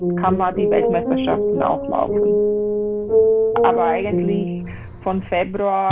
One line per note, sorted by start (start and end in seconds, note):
0.00 0.25 F3
0.28 0.54 F#3
0.56 0.80 G#3
0.80 1.05 A#3
1.05 1.30 C4
1.30 1.54 G#3
1.54 2.05 C#4
2.07 3.08 G#3
3.08 3.54 A3
3.54 4.04 A#3
4.10 4.61 F3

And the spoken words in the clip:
kann man die Weltmeisterschaften auch laufen. Aber eigentlich von Februar